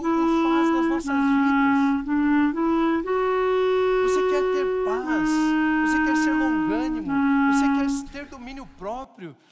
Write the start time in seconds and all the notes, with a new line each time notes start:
0.00 E4
1.03 C#4
2.04 D4
2.53 E4
3.03 F#4
5.02 D#4
7.03 C#4